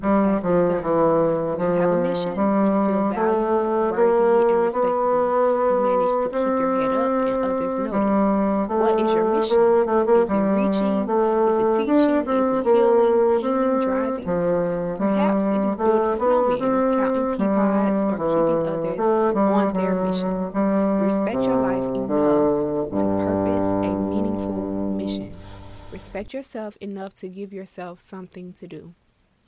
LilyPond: \new Staff \with { instrumentName = "bassoon" } { \time 4/4 \tempo 4 = 76 g8 f8 e4 f4 g4 | a4 ais4 b2 | c'2 g4 a4 | ais8 a16 ais16 g4 a4 d'8 c'8 |
ais4 c'4 f4 g4 | a8 b8 c'4 g4 e4 | a8 g8 fis4 g4 c4 | d4 g,2. | }